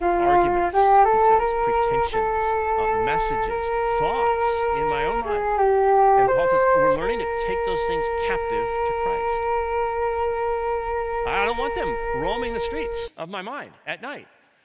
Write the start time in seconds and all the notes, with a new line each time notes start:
0.01 F4
0.72 G4
1.04 A4
1.39 A#4
2.12 A4
3.48 A#4
5.24 G#4
5.58 G4
6.27 C5
7.00 A#4